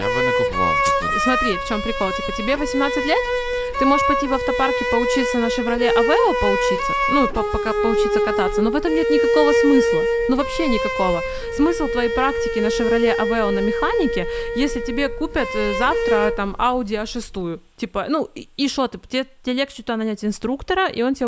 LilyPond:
\new Staff \with { instrumentName = "viola" } { \time 4/4 \tempo 4 = 117 b'4 cis''4 dis''4 cis''4~ | cis''4 b'2~ b'16 cis''8.~ | cis''16 b'2. ais'8.~ | ais'16 b'4 cis''4 gis'4.~ gis'16~ |
gis'4~ gis'16 ais'2~ ais'8.~ | ais'16 c''2 ais'4.~ ais'16~ | ais'1~ | ais'2 c''4 ais'4 | }